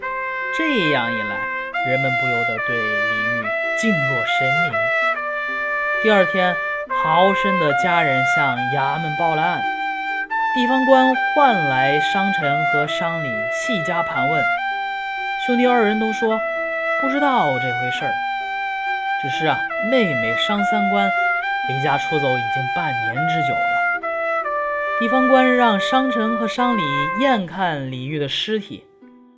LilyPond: \new Staff \with { instrumentName = "trumpet" } { \time 4/4 \tempo 4 = 70 c''2 f''4 d''4 | e''4 f''8 e''8 d''2 | c''4 f''4 g''2 | a''4 g''4. f''8 e''4~ |
e''8 f''8 g''2 e''4 | fis''4 g''2 e''4 | f''4 g''2 f''4 | e''8 d''2~ d''8 c''4 | }